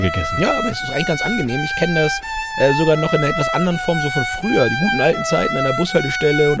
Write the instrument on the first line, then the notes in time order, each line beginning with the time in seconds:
violin
0.00 E5
0.72 F#5
1.48 G5
2.22 A5
2.94 E5
3.70 F#5
4.42 G5
5.13 E5
5.86 F#5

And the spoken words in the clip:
gegessen. Ja, aber es ist eigentlich ganz angenehm. Ich kenne das äh, sogar noch in einer etwas anderen Form, so von früher, die guten alten Zeiten an der Bushaltestelle und